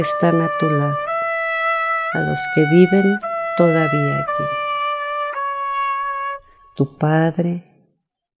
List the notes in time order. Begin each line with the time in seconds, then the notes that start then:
0.00 D5
1.06 E5
2.12 F#5
3.21 E5
4.26 D5
5.33 C#5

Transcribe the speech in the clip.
están a tu lado, a los que viven todavía aquí. A tu padre,